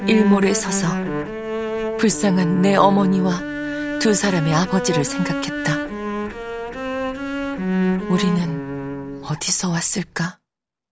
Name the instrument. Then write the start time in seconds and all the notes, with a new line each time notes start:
cello
0.00 G3
0.44 A3
0.63 G3
0.86 F#3
1.06 D3
1.25 A3
2.12 D3
3.36 D4
4.20 C#4
4.65 B3
5.06 C#4
5.46 D4
5.88 G#3
6.31 A#3
6.73 C4
7.15 C#4
7.57 F#3
7.99 G#3
8.42 C#3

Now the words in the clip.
일몰에 서서 불쌍한 내 어머니와 두 사람의 아버지를 생각했다. 우리는 어디서 왔을까?